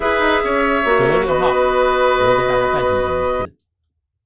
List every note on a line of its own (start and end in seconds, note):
0.00 0.19 E4
0.00 0.84 G#4
0.00 0.43 B4
0.00 1.26 E5
0.19 0.40 D#4
0.43 0.85 C#4
0.43 1.26 C#5
0.85 1.26 A#3
0.85 3.45 F#4
1.26 3.45 B3
1.26 3.45 B4
1.26 3.45 D#5